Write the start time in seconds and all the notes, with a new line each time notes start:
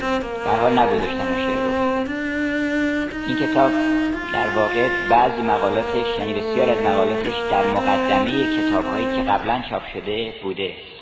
0.00 C4
0.21 A#3
1.05 C4
2.06 D4
3.11 D#4
4.13 F4
5.19 A#3
6.21 A3
7.26 A#3
7.76 C4
8.29 D#4
8.82 C4